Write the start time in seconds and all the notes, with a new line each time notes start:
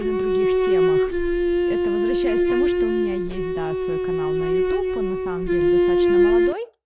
0.00 F#4
1.10 F4
3.31 F#4
5.47 F4